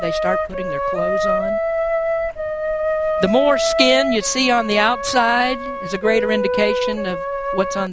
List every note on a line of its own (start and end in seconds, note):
0.00 0.46 D#5
0.52 0.94 C#5
0.94 1.39 D#5
1.39 2.32 E5
2.35 3.25 D#5
3.25 4.17 E5
4.19 6.02 C#5
6.02 6.94 B4
6.95 7.87 C#5